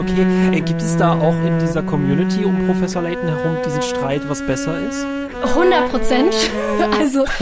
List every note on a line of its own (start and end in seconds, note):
0.00 0.59 F#3
0.61 1.74 E3
1.74 2.92 F#3
2.94 4.11 B3
4.12 5.29 C#4
5.32 5.90 B3
5.90 6.49 A3
6.50 7.05 G#3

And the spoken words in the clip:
Okay, äh, gibt es da auch in dieser Community um Professor Layton herum diesen Streit, was besser ist? 100 Prozent. Also